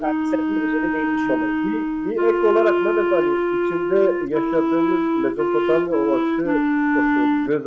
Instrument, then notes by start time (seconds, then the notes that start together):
clarinet
0.00 D#4
2.14 F4
4.31 E4
5.35 F4
5.88 E4
6.43 D4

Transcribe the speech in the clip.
tarihsel sürecine değinmiş olayım. Bir, bir ek olarak Mehmet Ali içinde yaşadığımız Mezopotamya Ovası göz